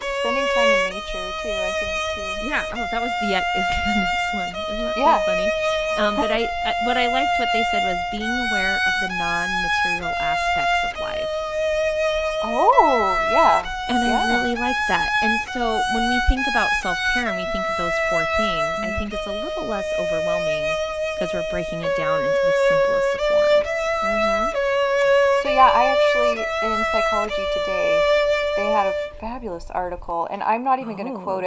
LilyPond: \new Staff \with { instrumentName = "violin" } { \time 4/4 \tempo 4 = 66 cis''4 dis''2 f''4~ | f''4 dis''2 f''4~ | f''4 fis''4 gis''4 f''4 | dis''2 e''4 fis''4 |
gis''4 fis''4 gis''8 fis''8 e''4~ | e''4 dis''2. | cis''4. d''8 e''4 cis''4 | d''4 e''4 d''2 | }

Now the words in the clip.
Spending time in nature too, I think too. Yeah. Oh, that was the the next one. Isn't that Yeah. so funny? Um, but I, I what I liked what they said was being aware of the non-material aspects of life. Oh, yeah. And I really liked that. And so when we think about self-care and we think of those four things, I Mm-hmm. think it's a little less overwhelming because we're breaking it down into the simplest of forms. So yeah, I actually in Psychology Today, they had a fabulous article, and I'm not even going to quote Oh.